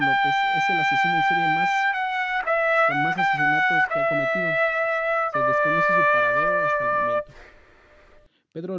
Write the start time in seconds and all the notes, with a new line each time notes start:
0.00 G5
1.93 F#5
2.45 E5
2.90 F#5
3.17 G5
3.37 F#5
3.89 E5
5.32 D5